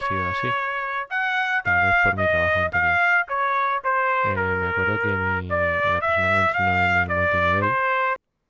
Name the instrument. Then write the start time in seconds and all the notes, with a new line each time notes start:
trumpet
0.00 C#5
1.10 F#5
1.65 F5
2.16 D#5
2.72 F5
3.28 C#5
3.83 C5
4.36 A#4
5.49 D5
6.01 E5
6.53 F5
7.08 D5
7.61 C5